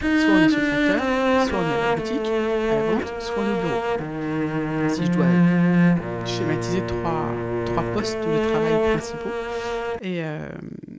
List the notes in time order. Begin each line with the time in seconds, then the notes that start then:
0.00 D#4
0.50 D4
0.98 C4
1.50 A#3
1.97 A3
3.02 A#3
3.99 D#3
4.97 F3
5.99 A#2
8.00 A3
8.98 A#3